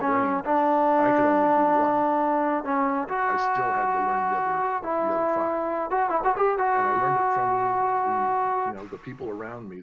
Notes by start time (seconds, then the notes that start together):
0.00 C#4
0.45 D4
2.64 C#4
3.08 F#4
4.82 E4
5.90 F#4
6.09 E4
6.24 F#4
6.36 G4
6.58 F#4